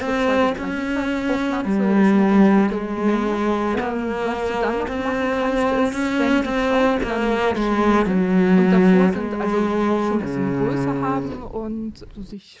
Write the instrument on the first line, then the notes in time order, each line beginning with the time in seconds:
cello
0.00 C4
0.57 C#4
1.65 G3
2.70 G#3
3.79 A#3
4.87 C4
5.93 C#4
6.44 C4
7.03 A#3
7.55 G#3
8.06 F#3
9.13 G#3
10.22 C#3